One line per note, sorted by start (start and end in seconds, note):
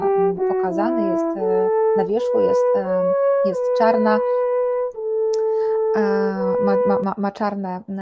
0.00 0.35 G4
0.37 0.68 F#4
0.68 1.38 E4
1.38 2.08 A4
2.15 2.83 B4
2.83 3.52 C#5
3.52 4.93 B4
4.94 6.35 A4
6.35 7.04 B4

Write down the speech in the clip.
pokazany, jest na wierzchu, jest, jest czarna, ma, ma, ma czarne,